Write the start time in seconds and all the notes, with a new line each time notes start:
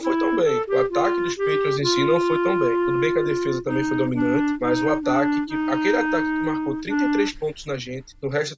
0.00 E4
0.42 A4
0.67 G4
0.89 F4
1.36 G4
1.80 F4
3.63 D#4
4.13 D4
4.58 D#4
5.01 D4
5.47 D#4
6.85 D4